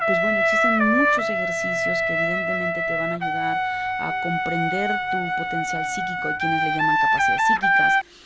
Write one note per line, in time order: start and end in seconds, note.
0.00 0.79 E5
0.79 1.17 D5
1.17 3.17 E5
3.20 6.40 F#5
6.40 6.79 G5
6.79 7.18 A5
7.18 7.38 G5
7.38 7.58 A5
7.61 8.01 G5